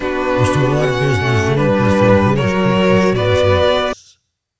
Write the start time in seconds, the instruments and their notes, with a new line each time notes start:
0.00 cello B3, viola D4, violin F#4 B4
0.77 viola C#4, violin F#5
1.19 cello A3
1.55 cello G3, viola D4, violin B4
2.35 cello F#3, viola F#4, violin A#4 C#5
3.15 cello B3, violin B4 D5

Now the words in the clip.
O suor deslizou por seu rosto e suas mãos.